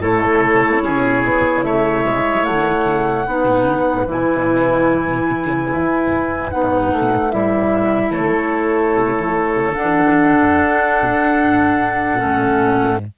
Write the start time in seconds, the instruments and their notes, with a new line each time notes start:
0.00 bassoon A3, clarinet E4, oboe A4, flute C#5
0.81 bassoon C#4, oboe G#4
1.24 bassoon B3
1.63 bassoon A3, oboe C#5, flute E5
2.03 bassoon G#3
2.44 bassoon A3, flute F#5
3.26 bassoon B3, clarinet D#4, oboe B4
4.05 bassoon E3, clarinet E4, flute G#5
5.71 bassoon E4
6.49 bassoon B3, clarinet D#4, flute F#5
6.92 bassoon A3
7.30 bassoon G3, clarinet E4, flute E5
8.10 bassoon A3, oboe A4, flute C#5
9.73 clarinet D4, bassoon D4, flute F#5
12.16 bassoon A3, clarinet C#4